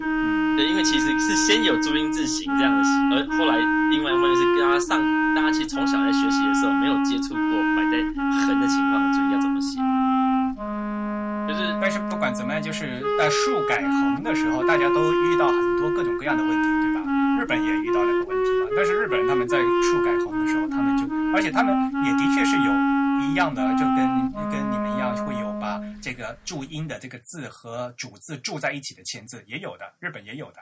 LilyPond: \new Staff \with { instrumentName = "clarinet" } { \time 4/4 \tempo 4 = 74 dis'2. cis'4 | dis'4 f'4 dis'4 cis'4~ | cis'4 dis'4 cis'2 | c'4 gis2. |
gis'4 cis'8 dis'8 f'2 | dis'4 cis'8 dis'8 f'8 fis'8 gis'8 fis'8 | f'4 dis'8 cis'8 dis'8 c'8 cis'4~ | cis'4 c'4 gis2 | }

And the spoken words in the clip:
嗯，对，因为其实是先有注音字形这样的习，而后来另外一方面是跟大家上，大家其实从小在学习的时候没有接触过摆在横的情况的注音要怎么写嘛，就是但是不管怎么样，就是在竖改横的时候，大家都遇到很多各种各样的问题，对吧？日本也遇到那个问题嘛。但是日本人他们在竖改横的时候，他们就，而且他们也的确是有一样的，就跟跟你们一样，会有把这个注音的这个字和主字注在一起的签字，也有的，日本也有的。